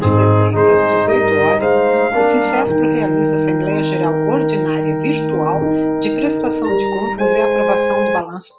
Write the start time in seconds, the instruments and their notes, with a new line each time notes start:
0.00 tuba G#2, trombone C4, horn D#4, trumpet G#4
0.52 tuba G#3, trombone D#4, horn G#4, trumpet C5
1.06 tuba G3, horn A#4, trumpet D#5
1.60 tuba G#3, horn C5, trumpet F5
2.12 tuba A#3, trombone D4, horn A#4
2.66 tuba D#3, trombone D#4, trumpet G5
5.62 tuba D#4
6.63 tuba G3, trumpet A#5
7.17 tuba G#3, horn C5, trumpet G#5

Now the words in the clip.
de dezembro, às 18 horas, o Sincespro realiza Assembleia Geral Ordinária Virtual de prestação de contas e aprovação do balanço